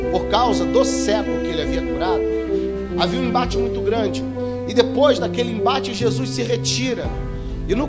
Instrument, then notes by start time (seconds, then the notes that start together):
tuba
0.00 B3
0.45 C4
1.25 B3
1.65 C4
1.85 B3
2.04 A3
2.47 G3
2.89 F3
3.52 G3
3.94 C4
4.34 B3
4.73 C4
5.16 F3
5.57 G3
5.99 C3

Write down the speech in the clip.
por causa do cego que ele havia curado? Havia um embate muito grande. E depois daquele embate, Jesus se retira. E no